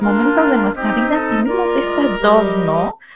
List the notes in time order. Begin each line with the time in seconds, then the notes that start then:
0.00 A#3 D4 F4 A#4
0.73 C4 D#4 G4 D#5
1.13 A4
1.43 A#3 F4 A#4 D5
1.83 G#3
2.18 G3 G4 D#5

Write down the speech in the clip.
momentos de nuestra vida tenemos estas dos, ¿no?